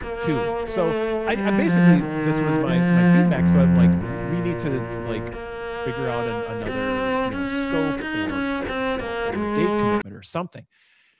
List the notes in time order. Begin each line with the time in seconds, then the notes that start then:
0.02 A#3
0.67 A3
1.34 G3
1.66 F3
1.99 D#3
2.66 F3
3.36 F2
4.01 A#2
5.32 A#3
6.68 C4
7.32 C#4
8.01 D#4
8.29 C#4
8.68 C4
8.99 A#3
9.35 G#3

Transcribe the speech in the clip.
too. So I, I basically this was my my feedback. So i'm like we need to like figure out an, another you know scope or, or or date commitment or something.